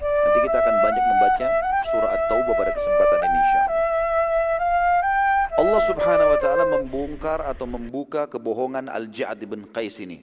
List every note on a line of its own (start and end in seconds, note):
0.00 0.46 D5
0.46 0.91 E5
0.91 1.37 F#5
1.38 1.61 E5
1.61 1.72 F#5
1.72 1.83 G5
1.84 2.76 E5
2.76 3.21 D5
3.21 3.67 G5
3.67 4.59 E5
4.59 5.02 F5
5.02 5.47 G5
5.50 5.96 E5
5.97 6.40 D5
6.40 6.86 C5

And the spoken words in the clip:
Nanti kita akan banyak membaca surah At-Taubah pada kesempatan ini insya Allah. Allah subhanahu wa ta'ala membongkar atau membuka kebohongan Al-Ja'ad bin Qais ini.